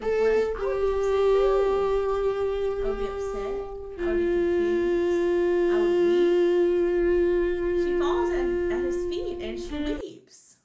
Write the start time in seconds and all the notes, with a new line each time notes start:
0.02 A4
0.57 G4
3.97 F4
9.70 D4